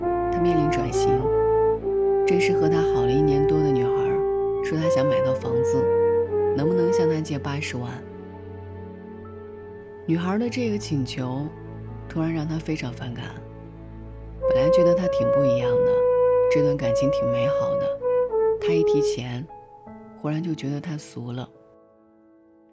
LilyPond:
\new Staff \with { instrumentName = "horn" } { \time 4/4 \tempo 4 = 100 f'4. g'8 a'4 g'4~ | g'1 | c''4 ais'4. gis'8 ais'4 | gis'1~ |
gis'1~ | gis'1 | c''4 cis''4 b'2 | cis''2 b'8 a'8 gis'4 | }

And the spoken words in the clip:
他面临转型。这时和他好了一年多的女孩说她想买套房子，能不能向他借八十万？女孩的这个请求，突然让他非常反感。本来觉得他挺不一样的，这段感情挺美好的，他一提钱，忽然就觉得他俗了。